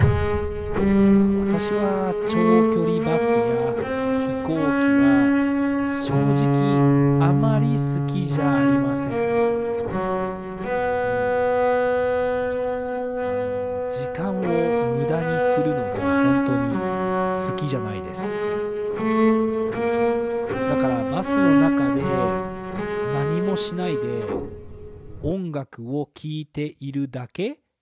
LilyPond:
\new Staff \with { instrumentName = "double bass" } { \time 4/4 \tempo 4 = 79 gis4 g4 gis4 a4 | ais4 c'4 cis'2 | cis2. cis'4 | ais4 fis4 b2~ |
b2. ais4 | b4 cis'4 fis2 | gis4 a4 ais4 c'4 | cis'4 fis4 gis2 | }